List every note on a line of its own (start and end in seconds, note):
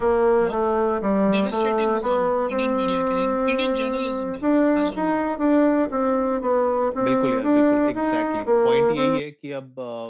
0.00 0.50 A#3
0.50 1.01 A3
1.01 1.50 G3
1.50 2.01 A3
2.02 2.50 B3
2.50 4.39 C4
4.41 4.91 D4
4.96 5.38 D#4
5.38 5.88 D4
5.90 6.41 C4
6.41 6.91 B3
6.94 7.43 C4
7.43 7.93 D4
7.95 8.45 D#4
8.45 8.95 A#3
8.95 9.20 C4